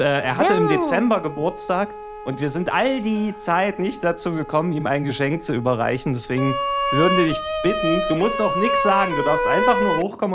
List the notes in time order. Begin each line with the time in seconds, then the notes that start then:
0.00 G#4
6.36 C#5
7.28 D#5
8.21 C#5
9.10 B4